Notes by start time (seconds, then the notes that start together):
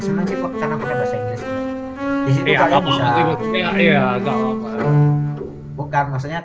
0.00 G3
0.29 C4
0.53 A3
0.83 B3
1.40 C4
1.96 C#4
2.55 D4
2.81 C#4
3.10 B3
3.38 A3
3.68 G3
4.23 A3
4.82 D3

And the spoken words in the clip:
seneng sih karena pakai bahasa Inggris semua. Di situ nggak kalian bisa iya, nggak apa-apa. Eh, bukan maksudnya